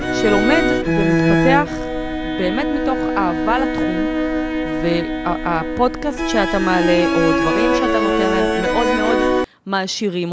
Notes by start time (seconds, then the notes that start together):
0.00 B2 D#4 B4 F#5
0.84 E3 E4 G#5
1.64 B3 D#4 F#5
6.16 E4 G#5
6.57 D#4
7.00 C#4 C#5
7.42 B3
7.81 A3 F#5
8.62 B3 D#4 B4
9.05 F#4